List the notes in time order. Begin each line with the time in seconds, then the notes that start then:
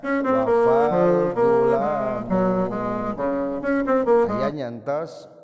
0.03 C#4
0.23 C4
0.45 A#3
0.90 F3
1.35 A#3
1.79 G#3
2.29 F#3
2.69 G#3
3.16 C#3
3.61 C#4
3.86 C4
4.05 A#3
4.27 G#3